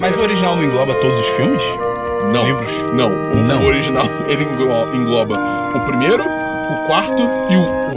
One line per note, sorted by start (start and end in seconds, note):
0.00 0.88 G3
0.00 0.86 G4
0.00 0.87 A#4
0.00 1.77 D#5
0.87 1.77 A3
0.87 2.64 F4
0.87 1.74 C5
1.74 2.63 A#3
1.74 7.04 A#4
1.74 2.64 D5
2.63 5.28 D#3
2.63 5.28 G4
2.63 5.29 D#5
5.28 6.15 D4
5.28 6.18 F4
5.28 6.16 F5
6.15 7.03 D#4
6.15 7.93 D#4
6.15 7.04 G5
7.05 7.93 C4
7.05 7.93 C5
7.05 7.93 G#5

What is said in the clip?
Mas o original não engloba todos os filmes? Não. Livros? Não. O, Não. o original, ele englo- engloba o primeiro, o quarto e o último.